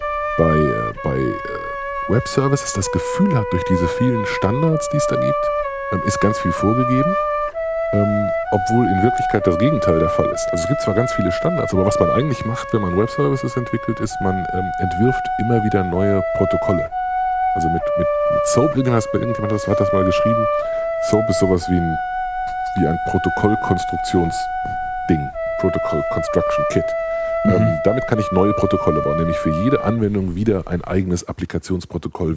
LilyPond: \new Staff \with { instrumentName = "flute" } { \time 4/4 \tempo 4 = 64 d''4 cis''2 b'4~ | b'4 d''4 cis''4 d''4 | e''4 fis''4 d''4 e''4~ | e''8 d''8 cis''2 fis''4~ |
fis''4 e''4 fis''4 d''4 | cis''4 d''4 e''4 fis''4~ | fis''2. e''4 | d''8 e''4. d''2 | }